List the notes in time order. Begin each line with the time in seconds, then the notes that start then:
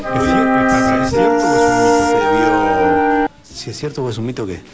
0.00 C4 G4 D#5
1.10 A#3 D4 A#4 F5
2.19 D#3 D#4 G5
2.78 D4